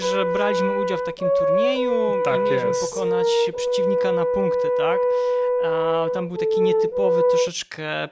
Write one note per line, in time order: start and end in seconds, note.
0.00 1.17 B4
1.18 1.74 C#5
1.74 2.92 B4
2.93 3.51 A#4
3.53 6.32 B4
6.34 6.91 A4
6.91 7.48 B4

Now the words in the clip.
że braliśmy udział w takim turnieju tak i mieliśmy jest. pokonać przeciwnika na punkty, tak? Tam był taki nietypowy troszeczkę